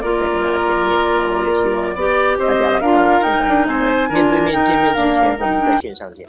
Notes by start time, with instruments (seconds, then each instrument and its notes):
0.00 bassoon A#3, clarinet F4, oboe A#4, flute D5
1.94 bassoon B3, clarinet G4, oboe D5
2.38 bassoon C4, oboe C5, flute D#5
2.80 bassoon D4, clarinet F4, oboe A#4, flute F5
3.20 bassoon D#4, flute G5
3.26 clarinet D#4
3.48 bassoon D4
3.67 bassoon C4, oboe C5, flute G#5
4.09 bassoon D4, clarinet F4, oboe A#4
4.51 clarinet D#4, bassoon D#4, flute G5
4.94 clarinet A#3, bassoon D4, flute F5
5.37 clarinet D#4, bassoon D#4, flute G5
5.59 clarinet D4